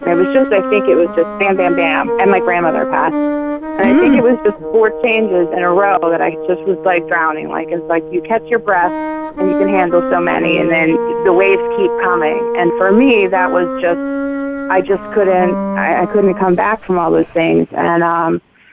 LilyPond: \new Staff \with { instrumentName = "bassoon" } { \time 4/4 \tempo 4 = 117 cis'4 c'4 gis4 cis'4 | ais4 c'4 d'4 dis'4~ | dis'4 dis2.~ | dis1~ |
dis4~ dis16 dis'4 d'4 c'8.~ | c'16 f4 ais2~ ais8.~ | ais2 c'4 cis'4~ | cis'4 gis4 g4 gis4 | }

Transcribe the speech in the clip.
And it was just I think it was just bam bam bam, and my grandmother passed, and I think it was just four changes in a row that I just was like drowning. Like it's like you catch your breath and you can handle so many, and then the waves keep coming. And for me, that was just I just couldn't I, I couldn't come back from all those things, and um,